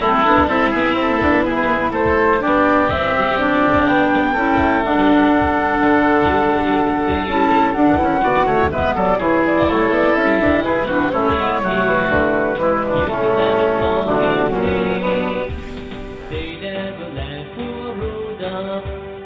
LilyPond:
<<
  \new Staff \with { instrumentName = "flute" } { \time 4/4 \tempo 4 = 124 a'4 e''2 b'4 | c''4 d''4 e''4 d''4 | g''2 fis''2~ | fis''2. a''4 |
fis''2 e''8 d''8 cis''8 d''8 | cis''8 d''8 e''4 b'4 cis''4~ | cis''4 b'2 a'4~ | a'4 fis'2 d'4 | }
  \new Staff \with { instrumentName = "oboe" } { \time 4/4 e'4 a'8 gis'8 a'4 gis'4 | a'4 g'2.~ | g'4 a'2.~ | a'1~ |
a'4 d''8 cis''8 b'8 a'8 gis'4 | a'2 gis'8 fis'8 e'4 | fis'2 e'8 d'8 cis'4~ | cis'4 d'4 cis'4 b4 | }
  \new Staff \with { instrumentName = "clarinet" } { \time 4/4 c'8 d'8 e'2.~ | e'4 d'4 c'4 d'4~ | d'4 e'4 d'2~ | d'2. e'4 |
d'8 e'8 fis'4 b4 e'4~ | e'2~ e'8 d'8 cis'8 b8 | a2 gis4 a4~ | a2 fis2 | }
  \new Staff \with { instrumentName = "bassoon" } { \time 4/4 a8 b8 c'8 b8 c'8 d'8 e'4 | a4 b4 c'2 | b4 cis'4 d'2 | d2. cis'4 |
d'8 cis'8 b8 a8 gis8 fis8 e4 | a8 b8 cis'8 d'8 e'8 e8 a8 gis8 | fis8 e8 d4 e4 a,4~ | a,4 d4 ais,4 b,4 | }
>>